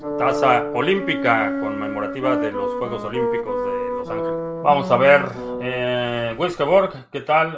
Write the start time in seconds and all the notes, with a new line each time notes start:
0.00 D3
0.94 C#4
2.21 D4
2.51 B3
2.83 G#3
3.12 A#3
3.44 B3
4.04 E3
4.66 F#3
5.33 B2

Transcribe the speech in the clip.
Tasa olímpica conmemorativa de los Juegos Olímpicos de Los Ángeles. Vamos a ver, eh, ¿qué tal?